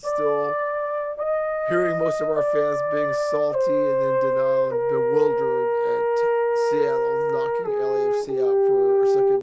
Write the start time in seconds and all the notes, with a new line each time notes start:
0.03 D5
1.18 D#5
2.35 D5
3.53 C5
4.71 A#4
7.65 G#4
8.27 G4